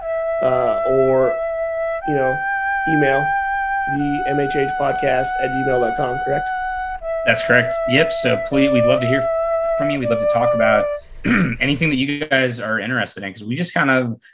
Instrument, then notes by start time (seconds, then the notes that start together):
flute
0.00 E5
2.00 G5
3.97 F#5
7.00 E5
8.50 D5
8.97 E5
10.01 D5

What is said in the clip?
uh, or you know, email the MHH Podcast at gmail.com, Correct. That's correct. Yep. So please, we'd love to hear from you. We'd love to talk about anything that you guys are interested in because we just kind of